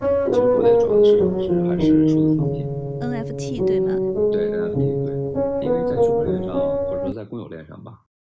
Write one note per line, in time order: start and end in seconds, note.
0.01 0.31 C#4
0.31 0.61 B3
0.62 0.88 A#3
0.88 1.18 G#3
1.19 1.48 F#3
1.48 1.78 F3
1.78 2.38 D#3
2.38 3.57 C#3
3.58 4.14 F#3
4.14 4.74 G#3
4.75 5.34 C#3
5.34 5.64 C#4
5.65 5.95 B3
5.95 6.25 A#3
6.26 6.52 F#3
6.52 7.12 C#4